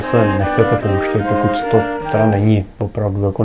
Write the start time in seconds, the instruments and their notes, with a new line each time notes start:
0.00 cello C4 D#4, saxophone C5, flute G#5
0.39 cello B3 D4, saxophone D5, flute G5
0.61 flute F5
0.80 cello C4 D#4, saxophone G4, flute D#5
0.98 cello A#3
1.18 cello G#3, saxophone C5, flute F5
1.59 cello A#3 D4, saxophone A#4
2.00 cello D#3 A#3, flute G5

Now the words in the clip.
se nechcete pouštět, pokud to teda není opravdu jako